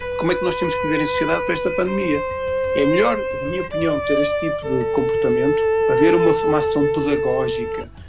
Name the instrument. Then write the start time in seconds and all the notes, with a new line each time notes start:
violin
0.00 B4
1.85 C5
3.70 D5
4.62 A4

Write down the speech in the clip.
Como é que nós temos que viver em sociedade para esta pandemia? É melhor, na minha opinião, ter este tipo de comportamento haver uma, uma ação pedagógica